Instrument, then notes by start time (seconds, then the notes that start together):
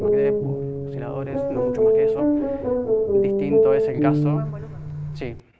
tuba
0.00 G#3
0.41 C#3
1.32 C#4
1.55 B3
1.76 A3
2.18 D4
2.40 C#4
2.64 B3
2.86 A3
3.07 G3
3.50 A3
3.95 D3